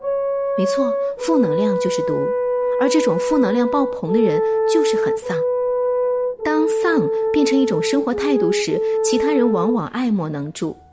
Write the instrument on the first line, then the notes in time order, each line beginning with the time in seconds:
horn
0.00 C#5
1.17 B4
4.05 A4
5.22 B4
6.39 A4
8.10 G#4
8.67 A4